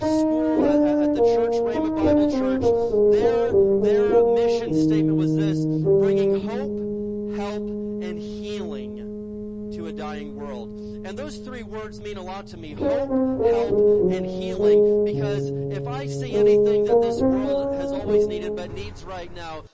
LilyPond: \new Staff \with { instrumentName = "tuba" } { \time 4/4 \tempo 4 = 103 dis'4 d'4 ais4 dis'8 d'8 | c'8 ais8 gis8 ais8 g8 gis8 ais4 | dis2 g4 gis4~ | gis1~ |
gis1~ | gis2 cis'8 c'8 ais8 gis8 | fis4 gis4 cis2 | gis4 ais8 c'8 cis'4 gis4 | }